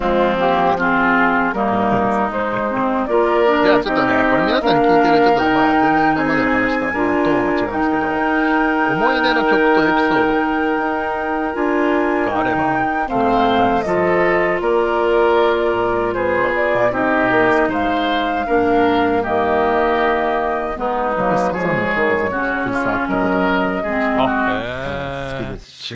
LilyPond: <<
  \new Staff \with { instrumentName = "flute" } { \time 4/4 \tempo 4 = 78 f'8 g'8 gis'4 ais'4 c''4 | d''4 dis''4 f''4 g''4 | gis''2 g''2~ | g''2. gis''4 |
g''4 f''4 dis''4 d''4~ | d''4 c''8 d''8 dis''4 f''4~ | f''4 dis''2 b'4 | cis''2 dis''2 | }
  \new Staff \with { instrumentName = "oboe" } { \time 4/4 c'4 f'4 dis'2 | ais'4 g'4 ais'2 | gis'4 ais'2.~ | ais'1~ |
ais'4 c''4 a'4 ais'4~ | ais'4 gis'4 g'4 c''4 | ais'4 g'2 dis'4 | gis'4 fis'8 f'8 ais'4 gis'8 fis'8 | }
  \new Staff \with { instrumentName = "clarinet" } { \time 4/4 gis8 ais8 c'4 ais4 gis8 c'8 | f'8 d'8 dis'4 d'4 dis'4~ | dis'4 f'4 dis'2~ | dis'2. f'4 |
dis'4 c'4 f'2~ | f'2 dis'2 | d'4 ais2 b8 ais8 | gis4 cis'2 c'4 | }
  \new Staff \with { instrumentName = "bassoon" } { \time 4/4 f2 g4 gis4 | ais4 c'4 ais4 dis'4 | c'4 d'4 dis'2 | dis2 dis'4 d'4 |
dis'4 a4 f4 ais4~ | ais4 b4 c'8 ais8 gis4 | ais4 dis2 gis8 fis8 | f8 dis8 cis4 fis4 gis4 | }
>>